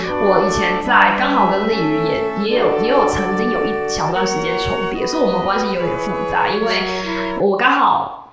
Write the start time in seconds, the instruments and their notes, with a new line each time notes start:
0.00 bassoon B3, saxophone D4, violin F#4, oboe D5
0.43 bassoon A3
0.83 bassoon G3, violin B4, oboe E5
1.65 bassoon A3, saxophone C#4, violin A4
2.47 bassoon D3, saxophone F#4, oboe D5
4.13 bassoon A#3, violin C#5, oboe F#5
4.94 bassoon B3, violin B4, oboe D#5
5.76 bassoon E3, saxophone G#4, oboe C#5
6.60 bassoon F#3, saxophone F#4, violin A#4
7.01 saxophone E4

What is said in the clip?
我以前在刚好跟丽宇也也有也有曾经有一小段时间重叠，所以我们关系有点复杂，因为我刚好。